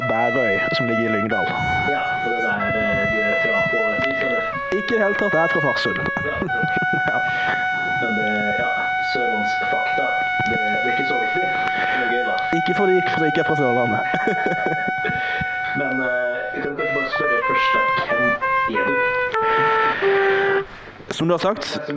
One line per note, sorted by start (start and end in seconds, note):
0.00 1.29 E5
1.29 2.58 F#5
2.58 4.52 E5
4.52 6.45 C#5
6.47 16.77 F#5
16.77 17.10 E5
17.11 17.42 D5
17.42 18.06 C5
18.08 18.40 D5
18.40 18.73 C5
18.73 19.33 B4
19.33 19.97 A4
20.01 20.66 G4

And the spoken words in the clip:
Bærøy, som ligger i Lyngdal. Ja, og det er der eh, du er fra på et vis, eller? Ikke i det hele tatt, jeg er fra Farsund. Ja, ja. Men det ja, sørlandsfakta, det, det, er ikke så viktig. Det er gøy, da. Ikke fordi jeg ikke er fra Sørlandet. Men jeg kan kanskje bare spørre først, da. Hvem er du? Som du har sagt Som